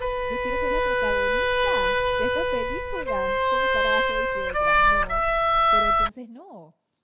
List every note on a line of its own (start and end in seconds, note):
0.00 3.05 B4
3.06 4.53 C5
4.53 5.04 D5
5.08 6.09 E5